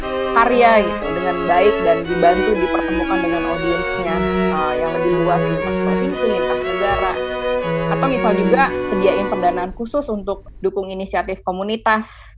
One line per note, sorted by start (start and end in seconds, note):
0.00 0.51 C4
0.00 0.50 G4
0.00 1.02 C5
0.00 1.01 D#5
0.50 1.02 G#3
0.50 1.52 G#4
1.01 2.04 C#4
1.01 2.03 C#5
1.01 2.03 E5
1.52 2.03 A4
2.04 2.55 D#4
2.04 2.54 F#4
2.04 3.06 B4
2.04 2.54 F#5
2.54 3.55 E4
2.54 2.79 E4
2.54 3.53 G#5
2.79 3.03 D#4
3.03 3.28 C#4
3.03 4.08 C#5
3.34 3.58 B3
3.53 4.06 A#3
3.53 5.07 F#4
3.53 4.04 F#5
4.05 4.57 F#3
4.05 4.57 A#4
4.05 4.54 E5
4.54 5.08 B3
4.54 5.58 B4
4.54 4.80 D#5
4.86 6.11 C#5
5.10 5.61 E3
5.10 5.62 G#4
5.60 6.10 F#3
5.60 7.61 F#4
5.60 6.10 A#4
6.10 6.61 B3
6.10 6.64 B4
6.10 6.62 D#5
6.62 7.13 A#3
6.62 7.13 C#5
6.62 7.13 E5
7.13 7.63 B3
7.13 8.13 B4
7.13 7.60 D#5
7.60 8.14 E3
7.60 8.11 G#4
7.60 8.62 C#5
8.13 8.65 F#3
8.13 8.41 F#4
8.13 8.63 A#4
8.41 8.66 E4
8.65 9.66 B2
8.65 9.68 D4
8.65 9.68 F#4
8.65 9.69 B4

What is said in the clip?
karya gitu dengan baik dan dibantu dipertemukan dengan audiensnya uh, yang lebih luas lintas provinsi, lintas negara. Atau misal juga sediain pendanaan khusus untuk dukung inisiatif komunitas